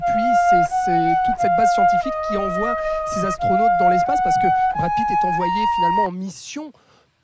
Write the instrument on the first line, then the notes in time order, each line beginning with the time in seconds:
flute
0.00 F5
0.68 F#5
1.36 F5
2.02 D#5
3.38 F5
4.05 F#5
4.73 G#5
5.39 A#5